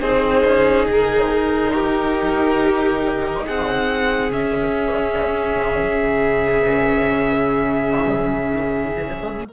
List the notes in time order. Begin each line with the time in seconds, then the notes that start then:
0.00 C4 D#4 G#4 C5
0.44 C#4
0.88 D#4 A#4
1.73 G4
3.45 C4 G#4 F#5
4.31 C#4 E5
6.02 C#3